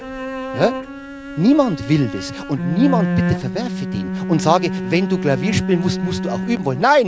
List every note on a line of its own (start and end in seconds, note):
0.00 0.84 C4
0.84 2.55 C#4
2.57 3.39 F3
3.39 6.82 F#3